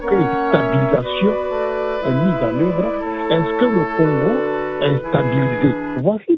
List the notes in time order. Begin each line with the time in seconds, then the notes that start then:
0.00 A#3 C#4 C#5 F#5
0.49 E5
1.01 B3 F#4 B4 D5
1.49 A3
2.00 G#3 E4 E5
2.53 D5
3.00 A3 A4 C#5
4.01 D3 F#4 B4
5.00 E3 E4 G#4
5.53 D4